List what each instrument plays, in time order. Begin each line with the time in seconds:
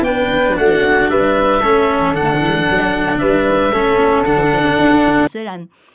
0.00 tuba B3, cello D4, flute B4, oboe G5
0.57 tuba A3, flute F#4, oboe F#5
1.09 tuba G3, flute B4, oboe E5
1.60 tuba A3, cello C#4, flute A4
2.13 tuba D3, cello D4, oboe F#5
2.39 tuba E3
2.69 tuba F#3
3.18 tuba G3, flute B4, oboe E5
3.72 tuba A3, cello C#4, flute A4
4.24 tuba D3, cello D4, oboe F#5
4.78 tuba D4